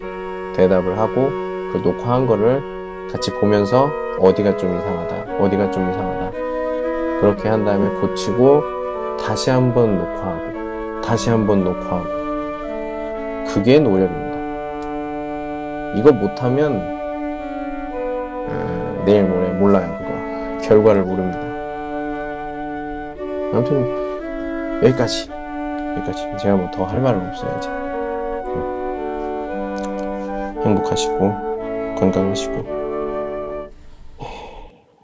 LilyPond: <<
  \new Staff \with { instrumentName = "flute" } { \time 4/4 \tempo 4 = 57 cis''2. dis''4 | e''4 fis''4 dis''4 cis''4 | d''4 e''4 cis''4 d''4 | e''4 fis''2.~ |
fis''2 e''2 | fis''2 d''4 e''4 | fis''1~ | fis''8. g''16 fis''4 e''4 d''4 | }
  \new Staff \with { instrumentName = "saxophone" } { \time 4/4 ais'2. b'4~ | b'4 cis''4 b'4 ais'4 | b'2 a'2~ | a'1~ |
a'4 b'2 a'4~ | a'1~ | a'2 cis''4 fis'4 | b'4 a'4. g'8 fis'4 | }
  \new Staff \with { instrumentName = "viola" } { \time 4/4 fis'1 | gis'4 cis'4 dis'8 e'8 fis'4~ | fis'4 e'2 d'4~ | d'8 cis'8 d'2.~ |
d'2. cis'4 | d'2 fis'4 e'4 | d'2 cis'4 d'4~ | d'2 cis'4 a4 | }
  \new Staff \with { instrumentName = "bassoon" } { \time 4/4 fis2. b8 ais8 | gis4 ais4 b4 fis4 | b8 a8 gis4 a8 g8 fis8 d8 | a4 d2. |
d'8 cis'8 b8 a8 g4 a4 | d2 d'4 cis'4 | d'4. cis'8 b8 ais8 b8 a8 | g4 a4 a,4 d4 | }
>>